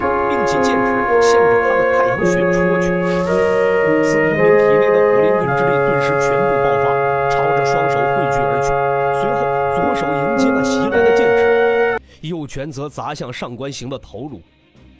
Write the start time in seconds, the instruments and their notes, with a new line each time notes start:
0.00 tuba C#4, trombone F4, horn G#4, trumpet C#5
0.54 tuba C4
1.07 tuba A#3, horn A#4
1.62 horn C5
2.18 tuba F3, trombone G#4, horn C#5
3.26 tuba F#3, trombone A#4, trumpet D#5
3.83 tuba D#3
4.35 tuba G#3, trombone G#4, horn C5
5.42 tuba C#3, horn C#5, trumpet F5
9.82 tuba C#4
10.35 tuba C4
10.90 tuba A#3, trombone A#4, trumpet F#5